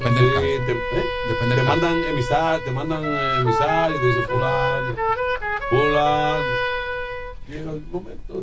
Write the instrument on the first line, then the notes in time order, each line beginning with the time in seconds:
oboe
0.00 C#5
0.41 B4
3.02 E5
3.45 A4
3.66 G#4
3.87 C#5
4.28 B4
4.96 A4
5.16 B4
5.41 G#4
5.60 C#5
6.05 B4